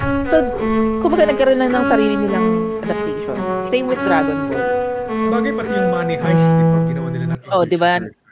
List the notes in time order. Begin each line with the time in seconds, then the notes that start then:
0.00 C#4
0.25 B3
0.60 A3
1.13 G#3
1.72 C#4
2.28 A3
2.85 G#3
3.37 F#3
3.95 C#4
4.53 B3
5.08 A3
5.65 B3
6.22 E3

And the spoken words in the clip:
So, kumbaga nagkaroon lang ng sarili nilang adaptation. Same with Dragon Ball. Bagay pati yung Money Heist, di ba? Ginawa nila ng English Oh, di ba?